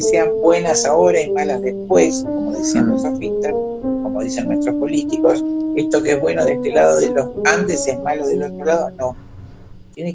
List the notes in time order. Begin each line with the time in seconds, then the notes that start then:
0.00 A3
0.64 A#3
0.94 A3
1.26 G3
1.92 C4
2.24 D4
2.53 D#4
2.87 C4
3.22 G#3
3.49 A#3
3.82 C4
4.45 D4
5.08 D#4
6.07 C#4
6.39 B3
6.71 A#3
7.02 B3
7.35 G#3
7.69 C#4
8.31 F#3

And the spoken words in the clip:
sean buenas ahora y malas después, como decían mm. los sofistas, como dicen nuestros políticos, esto que es bueno de este lado de los Andes es malo del otro lado, no. Tiene